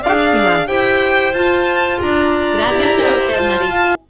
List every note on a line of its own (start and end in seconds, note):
0.00 0.68 D4
0.00 0.66 G#4
0.00 0.66 D5
0.00 0.67 F5
0.66 1.33 E4
0.66 1.32 G4
0.66 1.99 C5
0.66 1.33 G5
1.33 1.99 F4
1.33 2.66 F4
1.33 1.99 A5
2.00 2.67 D4
2.00 2.98 D5
2.00 3.32 A#5
2.66 3.33 E4
2.66 3.32 G4
2.98 3.63 C5
3.32 3.95 F4
3.32 3.95 A5
3.69 3.95 F5